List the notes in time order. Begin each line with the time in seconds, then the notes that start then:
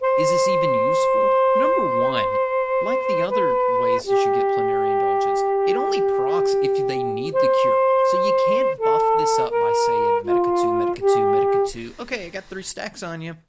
0.00 C5
3.28 B4
4.03 G4
7.32 C5
8.78 A4
9.49 A#4
10.22 F4
10.99 G4